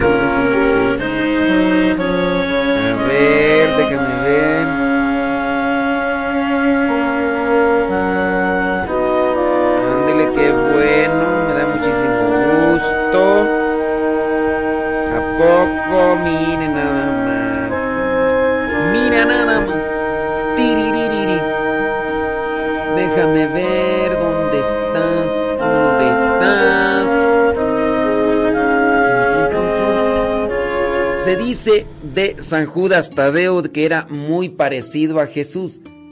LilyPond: <<
  \new Staff \with { instrumentName = "clarinet" } { \time 4/4 \tempo 4 = 61 ais'4 c''4 cis''4 dis''4 | f''1 | fis''4 dis''8 d''8 dis''8 f''4.~ | f''8 fis''4. g''2~ |
g''2 gis''2 | g''1 | dis''2 f''4 fis''8 f''8 | dis''4 f''4 dis''4 cis''4 | }
  \new Staff \with { instrumentName = "horn" } { \time 4/4 f'8 g'8 gis'2.~ | gis'2. ais'4~ | ais'4 fis'8 f'8 fis'4 b'4 | ais'1~ |
ais'2 c''4 ais'4~ | ais'1 | c''2. ais'4~ | ais'8 gis'2.~ gis'8 | }
  \new Staff \with { instrumentName = "cello" } { \time 4/4 cis'4 dis'4 cis'4. c'8 | cis'1~ | cis'4 dis'2. | d'4 dis'2.~ |
dis'2. f'4 | dis'1~ | dis'2 c'4 cis'4 | dis'4. cis'8 c'4 f'4 | }
  \new Staff \with { instrumentName = "bassoon" } { \time 4/4 ais4 gis8 fis8 f8 cis8 gis4 | cis2 cis'4 ais4 | fis4 b4. ais8 gis4 | ais4 dis2. |
dis'4 cis'4 c'4 d'4 | dis'2. dis4 | gis2 a4 ais4 | c'4 cis'4 gis4 cis4 | }
>>